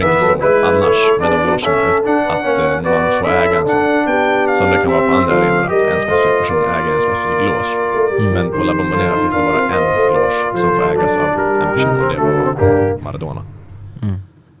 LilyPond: <<
  \new Staff \with { instrumentName = "trumpet" } { \time 4/4 \tempo 4 = 148 e''4 b'4 cis''4 d''4 | e''4 fis''2 d''4 | e''4 fis''4 g''4 f''4 | e''4 f''4 dis''2 |
d''1~ | d''4 c''2 f''4 | dis''4 d''4 c''4 d''4 | ais'2 a'4 g'4 | }
  \new Staff \with { instrumentName = "horn" } { \time 4/4 gis'8 a'8 b'4. a'8 gis'8 fis'8 | a'4. b'8 cis''4 b'4 | a'2 g'2~ | g'4 a'4 ais'4 c''4 |
ais'1~ | ais'2 a'4 ais'4 | c''4. ais'8 a'2 | g'2 fis'4 d'4 | }
  \new Staff \with { instrumentName = "trombone" } { \time 4/4 b4 e'2 d'4 | cis'4 d'4 cis'4 fis'4 | e'4 d'2. | c'2 g'4 f'4~ |
f'1 | g'2 f'2~ | f'2. d'4~ | d'4 dis'8 c'8 a8 ais16 c'16 ais4 | }
  \new Staff \with { instrumentName = "tuba" } { \time 4/4 e8 fis8 gis4 a4 b4 | cis'4 d'4 ais4 b4 | cis'4 d'4 b2 | c'4 f4 g4 a4 |
ais2.~ ais8 a8 | g8 f8 dis4 f8 dis'8 d'8 c'8 | ais8 a8 ais4 f4 fis4 | g4 c4 d4 g,4 | }
>>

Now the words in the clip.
inte så annars med de logerna att eh, man får äga en sån. Som det kan vara på andra arenor att en specifik person äger en specifik loge. Mm. Men på La Bombonera finns det bara en loge som får ägas av en person och det var av Maradona. Mm.